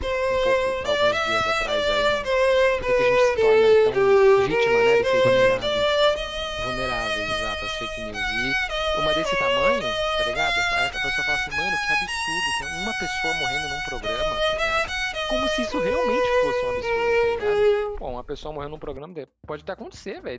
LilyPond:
\new Staff \with { instrumentName = "violin" } { \time 4/4 \tempo 4 = 107 c''4. d''8 e''4 d''4 | c''4 b'4 a'4 g'4 | ais'4 c''4 d''4 dis''4~ | dis''2~ dis''8 fis''4 dis''8~ |
dis''8 cis''4 dis''4 f''4 fis''8~ | fis''8 gis''4 ais''4 fis''4.~ | fis''4 dis''4 e''8 fis''8 dis''4 | b'2 ais'4 gis'4 | }